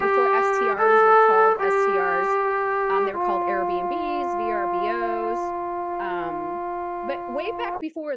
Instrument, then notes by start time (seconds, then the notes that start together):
trombone
0.00 G4
0.78 A4
1.58 G4
3.13 F4